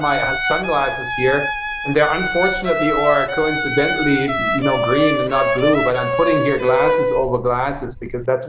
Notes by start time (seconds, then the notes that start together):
0.00 F#5
0.63 G#5
1.98 F#5
2.64 E5
3.28 F#5
4.27 E5
4.61 D5
5.30 C#5
5.58 D5
5.74 E5
5.94 C#5
6.58 B4